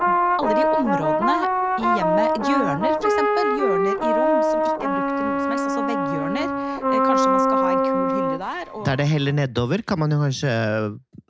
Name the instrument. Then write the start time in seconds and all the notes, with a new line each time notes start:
trombone
0.00 F4
0.44 D#4
0.84 C#4
1.02 D#4
1.21 F4
1.41 F#4
1.82 F4
1.99 D#4
2.41 C#4
2.80 D#4
3.02 G#4
3.59 G4
3.99 D#4
4.81 C#4
6.81 C4